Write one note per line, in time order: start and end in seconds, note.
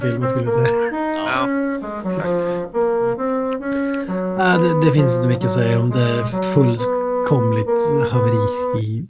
0.00 0.19 C#4
0.21 0.43 C4
0.45 0.90 A#3
0.90 1.33 D#4
1.33 1.79 C#4
1.81 2.03 G#3
2.03 2.21 F#3
2.21 2.67 F3
2.73 3.16 A#3
3.16 3.59 C4
3.59 4.04 C#4
4.07 4.50 F#3
4.50 4.95 B3
4.95 5.39 F3
5.39 5.84 F#3
5.89 6.31 G#3
6.31 6.76 F#3
6.76 7.65 B3
7.65 8.10 A#3
8.11 8.78 B3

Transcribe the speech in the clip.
filmen skulle jag säga. Ja, Ja, exakt. Äh, det, det finns inte mycket att säga om det fullkomligt haveri i